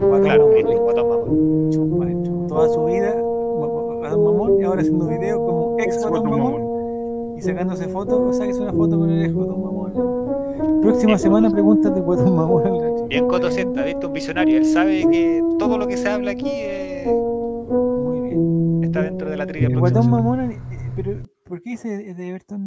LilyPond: \new Staff \with { instrumentName = "tuba" } { \time 4/4 \tempo 4 = 95 g8 a8 ais4 dis4 f4 | ais2~ ais8 gis8 g8 dis8 | ais2.~ ais8. fis16~ | fis8. b4 e4 fis4 b16~ |
b16 cis'8 dis'8 b8 e'8 dis'8 cis'8 b8 ais16~ | ais8. b4 cis'4 dis'4 e'16~ | e'8. b4~ b16 cis'4 ais4 | b4 e4 fis4 b,4 | }